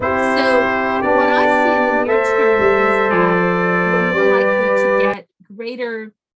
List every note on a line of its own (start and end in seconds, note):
0.00 1.02 C4
0.00 1.03 E4
0.00 2.09 G4
0.00 1.02 C5
1.02 2.05 B3
1.02 2.06 D4
1.02 2.05 D5
2.05 2.57 A3
2.05 4.13 A4
2.05 4.16 C5
2.05 3.10 E5
2.59 3.11 G3
3.10 4.12 F3
3.10 5.14 D5
4.12 5.14 G3
4.12 5.14 G4
4.12 5.14 B4